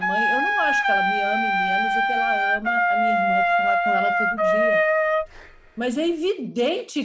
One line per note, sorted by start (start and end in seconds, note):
0.00 0.83 G#5
0.83 2.59 G5
2.64 4.37 F5
4.37 5.25 D#5